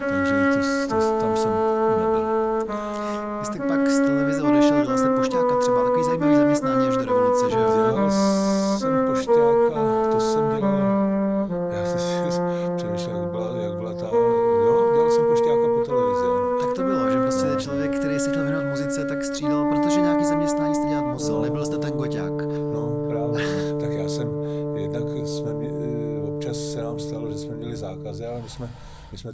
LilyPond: \new Staff \with { instrumentName = "bassoon" } { \time 4/4 \tempo 4 = 68 cis'4 a2 gis4 | cis'4 d'8 c'8 b4 d'8 c'8 | b8 a8 g4 c'8 ais8 a4 | g4 f2. |
ais2 b4 c'4 | cis'2 d'2 | d1~ | d1 | }